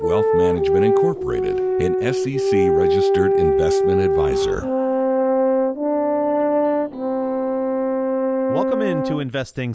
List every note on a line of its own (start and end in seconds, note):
0.00 0.57 A4
0.57 1.14 G4
1.15 2.31 F#4
2.31 4.59 G4
4.59 5.75 C4
5.75 6.90 D4
6.91 9.22 C4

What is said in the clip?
Wealth Management Incorporated, an SEC registered investment advisor. Welcome into Investing